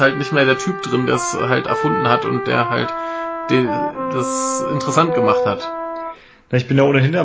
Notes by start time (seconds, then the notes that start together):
0.00 G4
1.14 F4
1.37 G4
1.67 A4
2.24 G4
2.51 F4
2.81 E4
3.65 D4
3.94 C4
5.05 B3
5.58 E4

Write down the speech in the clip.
halt nicht mehr der Typ drin, der es halt erfunden hat und der halt das interessant gemacht hat. Ich bin ja ohnehin der